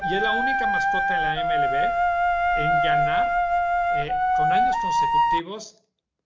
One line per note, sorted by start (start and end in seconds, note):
0.00 1.35 G5
1.35 4.05 F5
4.05 4.72 F#5
4.72 5.40 A#5